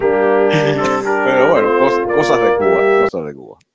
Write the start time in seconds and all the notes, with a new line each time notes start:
0.00 G3 A#3 D4 G4
0.76 C4 A4
1.03 D4 G4 A#4
1.52 A3 C4 F4 C5
2.05 A#3 D5
2.57 G3 G4 E5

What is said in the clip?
Pero bueno, cos- cosas de Cuba, cosas de Cuba.